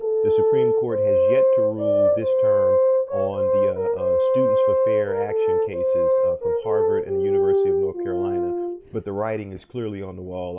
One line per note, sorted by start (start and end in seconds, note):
0.00 0.88 A4
0.88 1.77 C5
1.78 2.21 D5
2.21 3.07 C5
3.07 3.29 C#5
3.32 3.75 C5
3.75 3.97 A#4
3.97 5.07 C5
5.07 5.27 A#4
5.27 5.71 A4
5.72 6.38 C5
6.41 6.62 A#4
6.62 7.06 A4
7.06 7.93 G4
7.93 8.82 F4